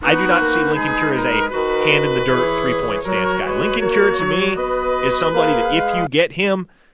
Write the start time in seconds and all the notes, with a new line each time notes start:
0.01 B3 D#4 F#4 B4
0.39 A#3
0.74 G#3 G#4
1.14 A#4
1.50 D#3 F#4 B4
2.26 E3 G#4 C#5
3.03 F#3 F#4 A#4
3.44 G#3 B4
3.79 A#3 C#5
4.18 F#3
4.54 B3 B4 D#5
5.31 A#3 G#4 F5
5.71 G#3